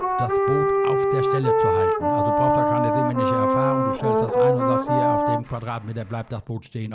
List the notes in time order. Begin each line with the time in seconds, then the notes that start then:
0.00 F#4
0.29 G4
1.43 A4
2.00 D4
3.13 C4
3.99 A3
4.29 B3
4.57 C4
4.85 D4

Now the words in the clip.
das Boot auf der Stelle zu halten. Also du brauchst da keine seemännische Erfahrung. Du stellst das ein und sagst hier auf dem Quadratmeter bleibt das Boot stehen.